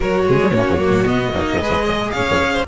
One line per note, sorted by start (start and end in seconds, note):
0.00 0.25 F#3
0.00 0.53 F#4
0.00 0.25 A#4
0.00 1.07 C#5
0.25 0.52 G#3
0.25 0.53 G#4
0.53 0.78 A#3
0.53 0.78 C#4
0.53 1.59 F#4
0.78 1.05 F#3
0.78 1.04 A#3
1.04 1.30 B3
1.04 1.33 B3
1.04 2.11 D#5
1.33 1.60 A#3
1.33 1.60 D#4
1.60 2.13 G#3
1.60 2.64 G#4
1.60 1.85 B4
1.85 2.11 D#5
2.11 2.64 C#4
2.11 2.53 C#5
2.11 2.64 F5
2.53 2.64 C5